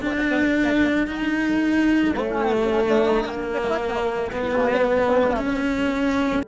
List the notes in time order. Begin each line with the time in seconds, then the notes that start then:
0.00 D4
1.07 D#4
2.16 A3
3.23 A#3
4.31 B3
5.36 C#4